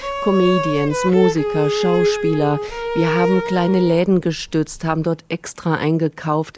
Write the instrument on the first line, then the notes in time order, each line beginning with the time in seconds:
violin
0.00 C#5
0.90 B4
1.13 A4
1.37 G#4
2.69 A#4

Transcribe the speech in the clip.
Comedians, Musiker, Schauspieler. Wir haben kleine Läden gestützt, haben dort extra eingekauft.